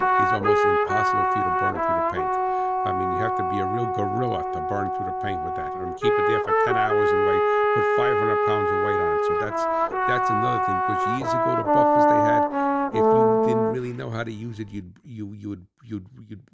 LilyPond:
\new Staff \with { instrumentName = "trombone" } { \time 4/4 \tempo 4 = 139 fis'4 gis'4 fis'2 | e'4 fis'2.~ | fis'1~ | fis'2 gis'4 a'8 fis'8 |
gis'1~ | gis'2 e'4 fis'4~ | fis'2 e'4 d'4~ | d'4 cis'4 a2 | }